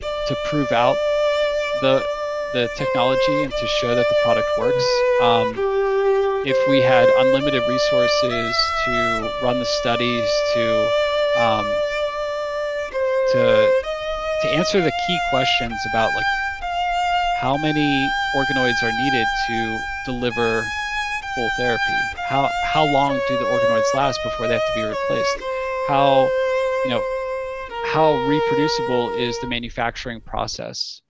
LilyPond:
\new Staff \with { instrumentName = "violin" } { \time 4/4 \tempo 4 = 65 d''2. c''8. d''16~ | d''4 b'4 g'4 c''4 | d''4 e''4 d''2~ | d''2 c''4 dis''4 |
f''4 g''4 f''4 g''4~ | g''2 gis''4 g''4 | f''4 cis''4 dis''4 cis''8 c''8~ | c''2 ais'2 | }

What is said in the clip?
to prove out the the technology and to show that the product works. Um, if we had unlimited resources to run the studies, to um, to to answer the key questions about like how many organoids are needed to deliver full therapy? How how long do the organoids last before they have to be replaced? How you know how reproducible is the manufacturing process?